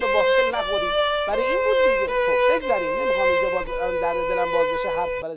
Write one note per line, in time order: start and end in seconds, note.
0.00 0.52 C5
0.52 1.31 D5
1.31 2.07 C5
2.07 2.59 B4
2.61 3.65 C5
3.66 5.22 B4